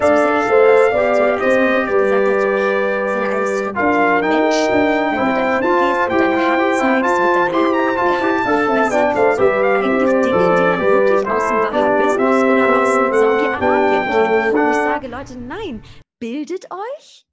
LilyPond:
<<
  \new Staff \with { instrumentName = "trumpet" } { \time 4/4 \tempo 4 = 128 f''2. dis''4 | d''1 | f''4 g''2. | a''4 g''2 a''4 |
c'''8 ais''8 a''2 g''8 f''8 | e''8 f''8 e''8 d''2~ d''8 | c''4 d''4 e''2 | fis''4 g''2 fis''4 | }
  \new Staff \with { instrumentName = "horn" } { \time 4/4 d''4 c''4 d''4 c''4 | b'1 | ais'2. c''4~ | c''1~ |
c''2 f''8 e''8 d''8 c''8 | b'4 c''2 b'4 | a'4 g'2. | a'4 g'4 a'2 | }
  \new Staff \with { instrumentName = "trombone" } { \time 4/4 a'2 g'2~ | g'1 | f'4 dis'2 e'4 | f'4 g'8 f'8 g'8 e'8 f'4 |
g'4 f'8 g'8 a'4 d'4 | g'2 a'4 g'4 | e'4 d'4 c'2~ | c'4 d'4 a4 d'4 | }
  \new Staff \with { instrumentName = "tuba" } { \time 4/4 d'4 a4 b4 c'4 | g1 | d'4 dis'4 d'4 c'4 | f'4 e'4. c'8 f'4 |
e'4 f'8 e'8 d'8 c'8 b8 a8 | g4 c'4 f4 g4 | a4 b4 c'4 b4 | a4 b4 cis'4 d'4 | }
>>